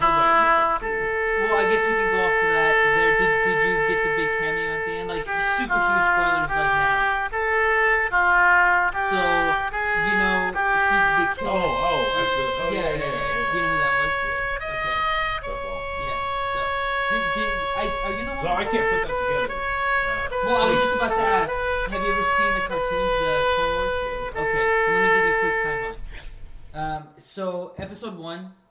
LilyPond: \new Staff \with { instrumentName = "oboe" } { \time 4/4 \tempo 4 = 74 e'4 a'2.~ | a'2~ a'8 g'8 f'4 | g'4 a'4 f'4 g'4 | gis'4 g'4 c''2 |
cis''2 dis''4 cis''4~ | cis''2. a'8 b'8 | cis''4 b'4 a'8 b'8 cis''4 | b'2 a'2 | }